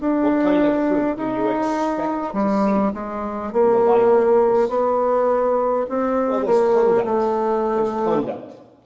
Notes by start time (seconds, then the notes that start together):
0.00 D4
1.16 D#4
2.33 G3
2.93 G#3
3.52 A#3
4.68 B3
5.89 C4
6.46 A#3
7.04 A3